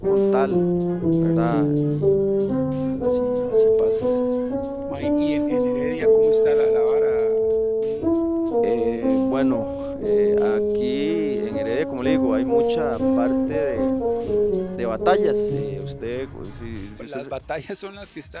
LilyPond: \new Staff \with { instrumentName = "tuba" } { \time 4/4 \tempo 4 = 120 g4 f4 e4 d4 | g4 c'4 b4 a4 | b4 cis'4 d'4 b4 | a1 |
e'4 ais4 c'4 cis'4 | gis2. cis'4 | c'4 ais4 c'4 cis'8 c'8 | ais8 gis8 fis4 gis4 cis4 | }